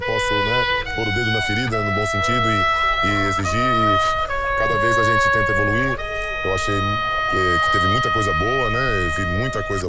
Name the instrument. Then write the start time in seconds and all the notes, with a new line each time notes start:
oboe
0.00 B4
0.85 F#5
1.71 E5
3.43 D#5
4.28 C#5
5.97 D#5